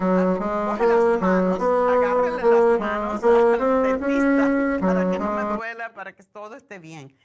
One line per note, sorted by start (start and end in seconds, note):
0.00 0.39 F#3
0.39 0.78 G#3
0.78 1.18 A#3
1.20 1.58 F#3
1.58 2.38 B3
2.41 2.78 A#3
2.78 3.18 G#3
3.21 3.58 A#3
3.58 3.98 C4
4.00 4.80 C#4
4.80 5.18 F#3
5.18 5.58 G#3